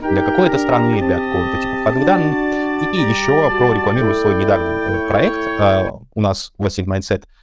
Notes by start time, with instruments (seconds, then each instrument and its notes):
0.00 tuba D#4, saxophone G4, oboe A#4, clarinet G5
0.48 tuba D4, clarinet A#5
0.96 tuba C4, oboe D#5, clarinet A5
1.96 tuba D4, saxophone F#4, oboe D5
2.93 tuba G3, saxophone G4, clarinet A#5
3.47 saxophone F#4, clarinet A5
3.94 tuba A3, saxophone E4, clarinet G5
4.92 oboe C#5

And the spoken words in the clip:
для какой-то страны, для какого-то типа входных данных. И еще прорекламирую свой недавний э, проект. Э, у нас в Async Mindset